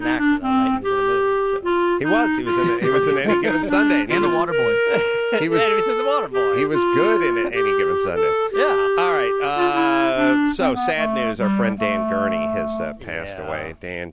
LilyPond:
\new Staff \with { instrumentName = "clarinet" } { \time 4/4 \tempo 4 = 148 dis'8 d'8 c'4 g'2 | f'4 dis'4 f'4 g'4 | f'8 dis'8 d'4 f'4 ais'4~ | ais'4. a'2 g'8~ |
g'8 f'2 g'4. | a'4 g'2~ g'8 f'8 | e'4 d'4 c'8 b8 a4 | g4 a2. | }